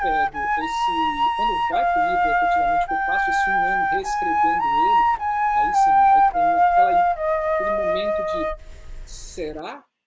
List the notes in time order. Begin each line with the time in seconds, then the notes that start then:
0.00 G5
0.34 G#5
0.60 A#5
1.71 F5
2.86 G5
4.03 G#5
4.59 A#5
5.19 G#5
5.74 G5
6.32 F5
7.15 D#5